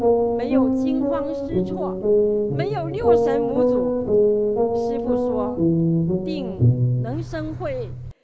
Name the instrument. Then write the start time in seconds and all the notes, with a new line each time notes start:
tuba
0.00 A#3
0.49 C4
1.00 C#4
1.53 F#3
2.02 G#3
2.49 C#3
3.03 A#3
3.55 B3
4.07 G#3
4.56 A#3
5.06 B3
5.57 E3
6.07 F#3
6.60 B2